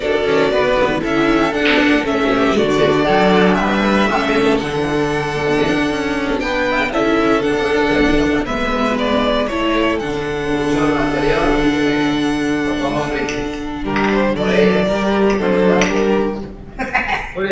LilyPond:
<<
  \new Staff \with { instrumentName = "violin" } { \time 4/4 \tempo 4 = 117 d''2 e''4 fis''4 | e''4 d''2 e''4~ | e''4 fis''2.~ | fis''8 g''4 e''4 fis''4.~ |
fis''8 e''4 d''4 cis''4 fis''8~ | fis''1~ | fis''2. ais'8 c''8 | d''2 c''4 ais'4 | }
  \new Staff \with { instrumentName = "violin" } { \time 4/4 a'4 b'4 a'2~ | a'8 g'8 fis'4 a'4 b'4 | a'1~ | a'8 b'4 a'2~ a'8~ |
a'8 b'2 a'4.~ | a'1~ | a'2. g'4 | a'4 ais'4 a'4 g'4 | }
  \new Staff \with { instrumentName = "viola" } { \time 4/4 fis'2 e'4 d'4 | cis'4 d'2. | cis'4 d'2.~ | d'4. e'4 d'4.~ |
d'8 b2 e'4 d'8~ | d'1~ | d'1~ | d'4 g'4 d'2 | }
  \new Staff \with { instrumentName = "cello" } { \time 4/4 d'8 cis'8 b4 cis'4 d'4 | a4 d4 fis4 g4 | a4 d2 d'8 cis'8~ | cis'8 b4 cis'4 d'4.~ |
d'8 gis2 a4 d8~ | d1~ | d2. g4 | fis4 g4 fis4 g4 | }
>>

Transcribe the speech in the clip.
creo que este fin de semana... eh, El 15 está Mapeando los mapeando años. los años. Sí, también. Entonces, hay, hay mucho cotorreo aquí en la gira para que se den cita, para que le caigan. Dicho lo anterior, este, propongo brindis. Por ellos, con hermanos para ellos. Por